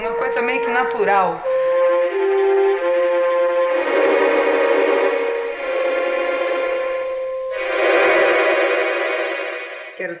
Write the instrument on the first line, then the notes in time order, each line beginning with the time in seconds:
horn
0.00 A#4
1.42 C5
2.10 G4
2.78 C5
3.86 A#4
5.58 C5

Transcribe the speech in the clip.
uma coisa meio que natural. Quero